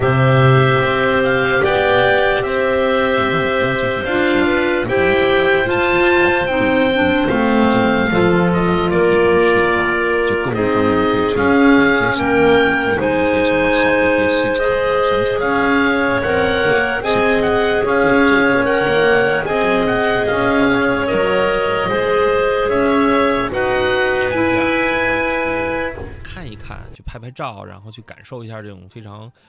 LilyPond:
<<
  \new Staff \with { instrumentName = "oboe" } { \time 4/4 \tempo 4 = 74 e''4. f''8 g''4 e''4~ | e''4 f''4 g''4 a''4 | g''4 f''4. dis''8 d''4~ | d''4 dis''4 f''4 g''4 |
gis''2 dis''4 f''4 | fis''4 gis''8 fis''8 f''4 fis''4 | gis''8 fis''8 f''4 dis''2 | e''4 fis''4 gis''2 | }
  \new Staff \with { instrumentName = "clarinet" } { \time 4/4 c''2 d''4 c''4~ | c''4. b'8 c''2~ | c''2 a'4 ais'4~ | ais'4 gis'2 ais'4 |
c''2. cis''4~ | cis''4 dis''4 cis''2 | dis''4. cis''4. c''4 | cis''4 b'2. | }
  \new Staff \with { instrumentName = "clarinet" } { \time 4/4 g'1~ | g'4 f'4 g'4 f'4 | dis'8 d'8 c'4 f'2~ | f'4 dis'4 cis'2 |
dis'2 gis'2 | ais'4 gis'2 ais'4 | gis'2 ais'4 gis'4~ | gis'4 fis'4 e'2 | }
  \new Staff \with { instrumentName = "double bass" } { \time 4/4 c4 c'4 b4 c'4~ | c'4 d'4 e'4 f'4 | c'4 a4 f4 ais4~ | ais4 c'4 cis'4 ais4 |
gis2. cis'4 | c'8 ais8 c'4 cis'4~ cis'16 ais8. | c'4 cis'4 fis4 gis4 | cis'4 dis'4 e'2 | }
>>